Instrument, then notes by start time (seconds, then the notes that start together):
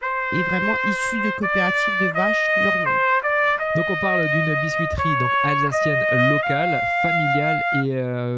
trumpet
0.01 C5
1.42 D5
2.14 D#5
2.85 C5
3.22 D5
3.58 D#5
4.97 C#5
5.71 D#5
6.42 F5